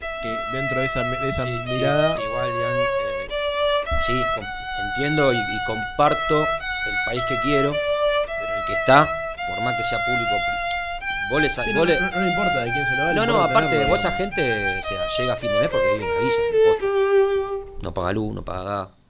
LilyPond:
\new Staff \with { instrumentName = "violin" } { \time 4/4 \tempo 4 = 109 e''2. dis''4 | cis''2 d''4 e''4 | fis''2. e''4 | fis''4 e''4 d''4 e''4~ |
e''4 f''2. | g''4 gis''8 g''8 f''4 g''4 | f''2 g''4 dis''4 | d''8 c''8 ais'4 a'8 g'4. | }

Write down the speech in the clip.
que dentro de esa, de esa mirada... igual, Ian, eh, sí, entiendo y, comparto el país que quiero, pero el que está, por más que sea público... Vos no, le, importa de quién se lo da. No, no, aparte, vos esa gente, o sea, llega a fin de mes porque vive en la villa, en la posta. No paga luz, no paga gas.